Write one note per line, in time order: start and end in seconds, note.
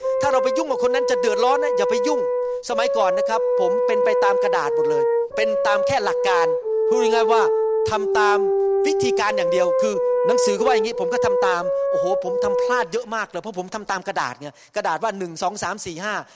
0.00 0.66 C5
0.68 2.66 B4
2.68 3.31 C#5
3.31 4.62 B4
4.62 5.28 A#4
5.30 5.96 C#5
5.97 6.61 B4
6.61 7.92 A4
7.92 9.24 G4
9.25 9.91 C5
9.92 10.56 B4
10.56 10.89 A4
10.92 11.57 B4
11.58 12.24 C#5
12.24 12.90 B4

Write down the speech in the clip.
ถ้าเราไปยุ่งกับคนนั้นจะเดือดร้อนนะอย่าไปยุ่งสมัยก่อนนะครับ ผมเป็นไปตามกระดาษหมดเลยเป็นตามแค่หลักการพูดง่ายๆว่าทำตามวิธีการอย่างเดียว คือหนังสือก็ว่าอย่างนี้ ผมก็ทำตามโอ้โห ผมทำพลาดเยอะมากเลยเพราะผมทำตามกระดาษไงกระดาษว่าหนึ่งสองสามสี่ห้า